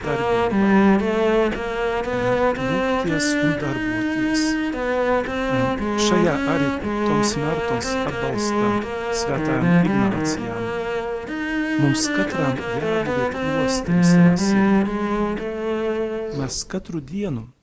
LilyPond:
\new Staff \with { instrumentName = "cello" } { \time 4/4 \tempo 4 = 117 ais4 g4 a4 ais4 | b4 c'4 d'4 dis'4~ | dis'4~ dis'16 b4 c'4 gis8.~ | gis16 cis'4 gis4 ais4 c'8 ais16~ |
ais16 gis4 ais4 dis8 f8 g8 dis16~ | dis16 ais4.~ ais16 dis'4. d'8 | c'8 ais8 a8 b8 c'4 f4 | g4 gis4 a2 | }